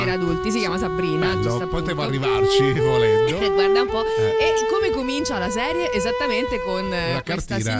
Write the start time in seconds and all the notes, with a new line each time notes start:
0.00 F#4
2.22 G4
2.77 A4
3.38 G4
3.88 A4
5.01 B4